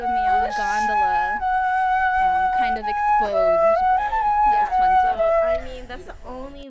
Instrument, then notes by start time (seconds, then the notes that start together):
flute
0.00 F#5
0.47 G#5
1.38 F#5
2.81 G#5
3.31 E5
3.75 F#5
3.97 G#5
4.10 A5
4.21 G#5
4.68 F#5
5.15 E5